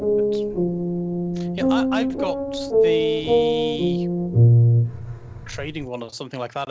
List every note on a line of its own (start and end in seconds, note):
0.00 0.54 G#3
0.55 1.59 F3
1.59 2.13 C4
2.16 2.70 C#4
2.70 3.24 A3
3.27 3.78 A#3
3.78 4.32 F3
4.34 4.87 A#2